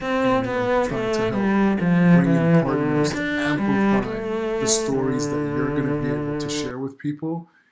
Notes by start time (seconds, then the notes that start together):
0.00 C4
0.44 B3
0.90 A3
1.32 G3
1.80 F3
2.25 E3
2.65 D3
3.13 D4
3.58 G3
4.03 A3
4.92 D3